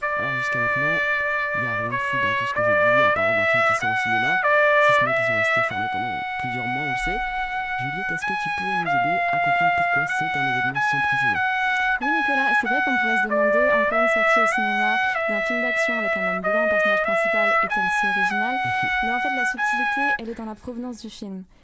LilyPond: \new Staff \with { instrumentName = "trumpet" } { \time 4/4 \tempo 4 = 95 d''2. cis''4 | d''4 e''4 fis''4 d''4 | e''4 fis''2.~ | fis''4 gis''4 f''2 |
fis''4 gis''4 fis''4 gis''4 | fis''4 d''4 e''4 fis''4 | e''2 dis''4 e''4 | gis''4 fis''2 gis''4 | }